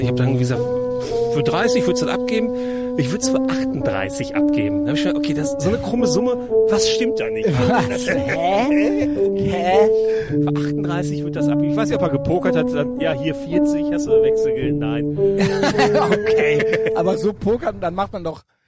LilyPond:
\new Staff \with { instrumentName = "tuba" } { \time 4/4 \tempo 4 = 111 b,4 b4 ais4 b4~ | b2 c'4 cis'4 | d'2 cis'4 b4 | a2 b4 cis'4 |
d'4 g4 a4 d4~ | d4 d'4 cis'4 b4 | cis'4 d'4 a4 d4 | g4 gis4 a2 | }